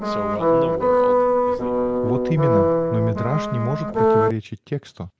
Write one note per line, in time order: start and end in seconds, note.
0.00 0.38 G#3
0.38 0.78 E3
0.79 1.57 B3
1.57 2.35 B2
2.35 3.14 E3
3.14 3.93 G#3
3.94 4.31 A3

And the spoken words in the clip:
So what in the world is the Вот именно. Но Мидраш не может противоречить тексту.